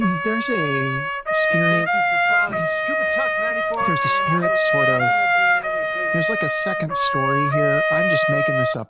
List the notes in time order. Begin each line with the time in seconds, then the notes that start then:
0.00 C#5
1.25 D#5
1.86 F5
2.51 D#5
3.76 C#5
4.41 D#5
4.99 F5
5.62 D#5
6.89 C#5
7.51 D#5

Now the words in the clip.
There's a spirit. Thank you for following Scuba Tuck 94. There's a spirit sort of- being able to be There's like a second story here. I'm just making this up.